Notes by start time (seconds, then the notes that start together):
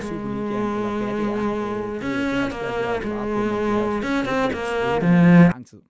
0.00 G#3
2.01 C#4
2.50 A#3
3.03 G#3
4.02 C#4
4.25 C4
4.53 A#3
5.01 F3